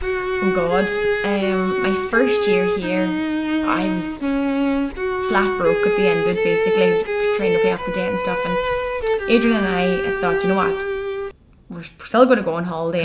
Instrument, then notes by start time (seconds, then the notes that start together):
violin
0.01 F#4
0.69 G#4
1.40 F#4
2.13 G#4
2.81 D#4
4.20 C#4
4.96 F#4
5.63 G#4
6.34 A4
7.06 G#4
7.40 A4
7.77 B4
9.01 A4
9.18 G4